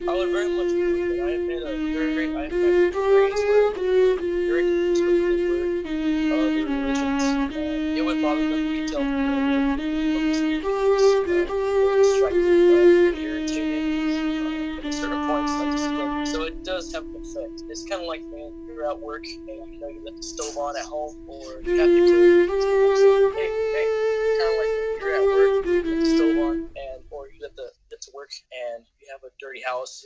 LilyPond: \new Staff \with { instrumentName = "viola" } { \time 4/4 \tempo 4 = 72 f'2 dis'4 f'8 g'8 | gis'8 fis'8 f'2 dis'4 | cis'4 dis'4.~ dis'16 cis'4 dis'16~ | dis'8. g'8. f'16 g'4 f'4 dis'16~ |
dis'4.~ dis'16 d'2 e'16~ | e'1~ | e'2 f'4 g'4 | a'2 g'8. f'16 e'4 | }